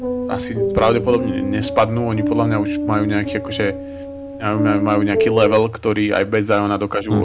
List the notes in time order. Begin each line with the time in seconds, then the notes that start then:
0.00 B3
0.55 G3
1.08 C4
1.62 C#4
2.15 D4
3.22 C#4
4.55 D4
5.12 A3